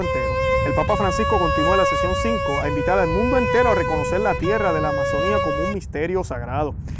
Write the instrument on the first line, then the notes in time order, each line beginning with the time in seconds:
violin
0.01 C5
0.88 C#5
2.63 B4
4.43 C#5